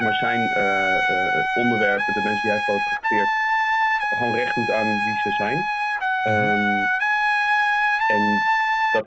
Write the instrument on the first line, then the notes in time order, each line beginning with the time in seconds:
trumpet
0.00 F#5
1.98 G#5
3.03 A5
3.99 G#5
6.00 F#5
7.00 G#5
8.00 A5